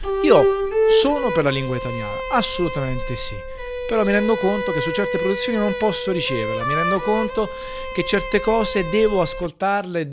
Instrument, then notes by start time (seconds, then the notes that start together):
viola
0.03 G4
0.71 A4
1.10 B4
1.45 C5
3.57 B4
6.25 C5
6.60 D5
6.97 B4
7.29 C5